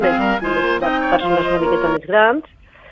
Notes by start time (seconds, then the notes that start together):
0.00 F3 C4 G#4 F5
0.17 G3 A#4
0.39 G#3 F4 C5 G#5
0.61 A#3
0.80 C4 D#4 D#5 G5
1.01 C#5
1.19 F3 F4 C5 F5
1.42 D#5
1.58 A#3 A#4 C#5